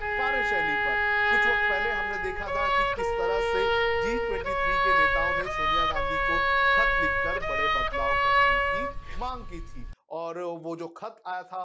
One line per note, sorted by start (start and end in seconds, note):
0.00 2.46 G#4
2.46 2.96 C#5
2.97 4.44 A#4
4.44 5.43 C#5
5.45 5.94 D#5
5.94 7.40 C#5
7.40 7.90 D#5
7.92 8.91 C#5